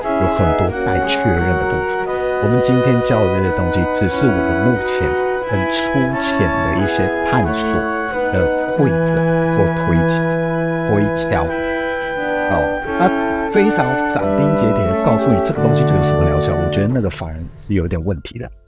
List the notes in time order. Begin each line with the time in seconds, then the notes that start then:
0.00 C#4 E4 G#4 E5
0.37 B3 D#4
0.68 A#3 C#4 F#4 F#5
1.02 G#3 G#4
1.38 F#3 F#4 A#4
2.05 B3 B4 D#5
3.42 D#4 F#5
4.08 C#4 E4
4.74 D#4 F#4
5.41 E4 G#5
6.10 C#4 C#5 A5
6.77 B3 G#4 G#5
7.44 A3 C#5 F#5
8.11 B3 D#4 B4
8.77 E3 E4 G#5
11.47 E4 G5
12.15 B3 D4
12.84 C#4 E4 A4
13.51 D4 F#5
14.17 G3 B4 E5
14.85 A3 C#4 A4
15.17 G4
15.52 D3 A3 F#4 D5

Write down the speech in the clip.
有很多待确认的部分。我们今天教的这些东西，只是我们目前很粗浅的一些探索的会诊或推敲、推敲哦。他非常斩钉截铁的告诉你这个东西就有什么疗效，我觉得那个反而是有点问题的。